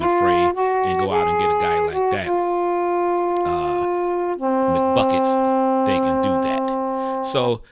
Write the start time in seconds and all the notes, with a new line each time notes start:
0.00 F4
0.53 F#4
1.09 G#4
1.89 F#4
2.22 F4
4.36 C4